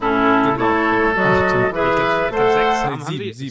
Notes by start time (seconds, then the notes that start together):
0.00 A2 C#4 E4 A4
0.55 A3 E4 A4 C#5
1.14 F#3 F#4 D#5
1.70 E3 G#4 B4 E5
2.29 A3 A4 C5 F#5